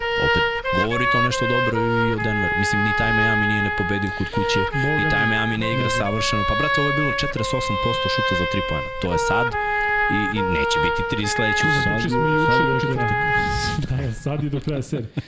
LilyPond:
\new Staff \with { instrumentName = "oboe" } { \time 4/4 \tempo 4 = 139 ais'4. c''8 cis''4 c''4 | ais'4 gis'2.~ | gis'2 ais'4 gis'4~ | gis'4 c''4 cis''2~ |
cis''4 c''2.~ | c''4 ais'4 gis'2 | ais'2 gis'2 | ais'2 gis'2 | }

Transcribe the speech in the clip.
opet govori to nešto dobro i o Denveru. Mislim, ni taj Miami nije nepobedio kod kuće, Boga i taj mi, Miami ne igra ne savršeno. Pa brate, ovo je bilo 48% šuta za 3 poena. To je sad i, i neće biti 3 sledeće utakmice. Sad pričali je- smo i juče, dakle, četvrtak. da, sad je do kraja serije.